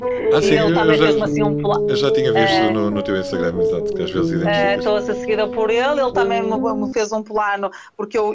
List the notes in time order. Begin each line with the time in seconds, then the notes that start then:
0.01 B3
0.22 A3
0.40 G3
0.64 E3
0.81 A3
1.24 D3
1.64 G#3
2.05 A3
2.48 E4
2.91 C#4
3.31 B3
3.55 A3
3.75 G#3
3.91 F#3
4.15 E3
4.54 B3
6.13 G3
6.54 C4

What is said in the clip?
Ah, e sim, ele também fez-me assim um plano. Eu já tinha visto é, no, no, teu Instagram, exato, que às vezes identificas. Estou a ser seguida por ele, ele também me, me, fez um plano, porque eu,